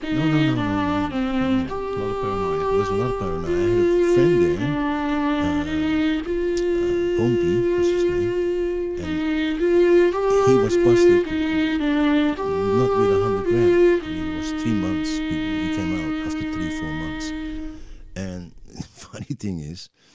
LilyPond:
\new Staff \with { instrumentName = "viola" } { \time 4/4 \tempo 4 = 108 dis'4 d'4 c'4 g'4~ | g'2~ g'16 f'4.~ f'16~ | f'16 d'2 dis'4 f'8.~ | f'1~ |
f'16 dis'4 f'4 g'4 f'8.~ | f'16 dis'4 d'4 g'4.~ g'16~ | g'16 f'4 dis'2~ dis'8.~ | dis'1 | }